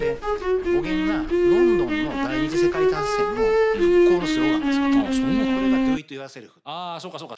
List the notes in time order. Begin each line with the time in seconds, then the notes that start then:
0.00 A#4
0.22 G#4
0.41 F#4
0.64 F4
0.83 D#4
1.30 F4
1.87 D#4
2.11 C#4
2.29 D#4
2.53 F4
2.73 F#4
2.95 G#4
3.35 A4
3.78 F4
4.21 D#4
4.60 C#4
5.05 C4